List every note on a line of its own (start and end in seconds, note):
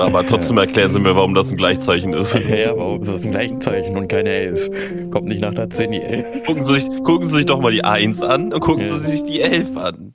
0.00 0.79 C4
0.79 1.61 C3
1.64 2.02 C4
2.02 2.43 A#3
2.45 2.85 A3
2.85 3.26 F3
3.26 3.67 C4
3.69 4.08 A#3
4.08 4.49 A3
4.51 4.89 G3
4.89 5.71 F3
5.73 6.53 A#3
6.53 7.36 C4
7.39 8.17 F3
8.17 8.58 F4
8.59 9.00 E4
9.03 9.41 D4
9.41 9.82 C4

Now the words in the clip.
Aber trotzdem erklären Sie mir, warum das ein Gleichzeichen ist. Ja, ja, warum ist das ein Gleichzeichen und keine Elf? Kommt nicht nach der 10 die Elf. Gucken Sie sich, gucken Sie sich doch mal die 1 an und gucken ja. Sie sich die 11 an.